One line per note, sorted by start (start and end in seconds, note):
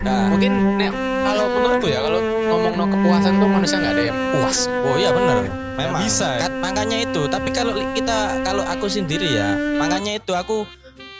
0.01 0.91 G3
0.91 1.36 C4
1.36 1.81 B3
1.82 2.73 A3
2.74 3.64 G3
3.64 4.07 D4
4.07 4.53 C4
4.55 5.45 B3
5.46 9.10 C4
9.10 10.00 D4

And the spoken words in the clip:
Ah. Mungkin nek kalau menurutku ya kalau ngomong no kepuasan tuh manusia nggak ada yang puas. Oh iya bener Memang bisa. Kat- Makanya itu Tapi kalau kita Kalau aku sendiri ya Makanya itu aku